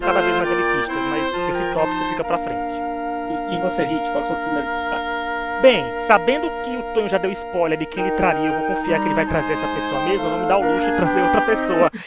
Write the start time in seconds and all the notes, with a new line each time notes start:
0.00 A3 F4 C5 F5
0.42 A#3 D5 G5
0.86 C4 E4 C5
1.30 F3 F4 A5
1.53 A#4 G5
1.75 D#4 C5 A5
2.19 A#3 D4 A#4 F5
7.93 D#3 D#4 G5
8.82 G3 A#5
9.26 G#3 C5 G#5
9.92 G5
10.16 A3 F5
10.58 A#3 D4 A#4
10.82 G#4
11.02 B3 G4 G5
11.45 C4 D#4 D#5
11.68 A4